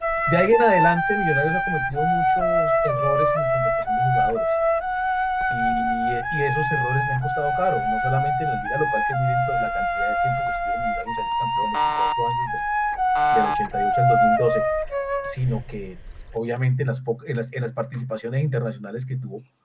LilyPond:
\new Staff \with { instrumentName = "flute" } { \time 4/4 \tempo 4 = 125 e''4 a''4 g''2 | fis''4 e''4 d''4 e''4 | fis''4 e''4 fis''2~ | fis''4 gis''2 fis''4~ |
fis''2 gis''4 f''4~ | f''2. ais''4~ | ais''2 gis''4 fis''4 | gis''8 fis''8 f''4 dis''4 cis''4 | }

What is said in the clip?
De ahí en adelante, Millonarios ha cometido muchos errores en la contratación de jugadores. Y, y, esos errores le han costado caro, no solamente en la liga local, que miren la cantidad de tiempo que estuvo Millonarios en salir campeón, 24 años del, del 88 al 2012, sino que obviamente en las, en las, en las participaciones internacionales que tuvo,